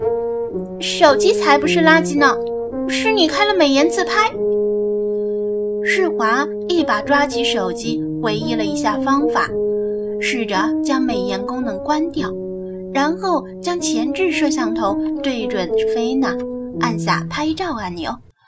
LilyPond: \new Staff \with { instrumentName = "tuba" } { \time 4/4 \tempo 4 = 111 ais4 fis4 gis4 f4 | ais4 c'4 cis'4 ais4 | gis1~ | gis8 cis'8 c'8 ais4 dis4 dis'8 |
d'8 c'8 ais8 gis2 dis'8~ | dis'8 b4 cis'4 fis4.~ | fis4. dis'8 cis'8 dis'8 e'8 dis'8 | cis'8 b8 a4 b4 e4 | }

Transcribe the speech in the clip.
手机才不是垃圾呢，是你开了美颜自拍。世华一把抓起手机，回忆了一下方法，试着将美颜功能关掉，然后将前置摄像头对准菲娜，按下拍照按钮。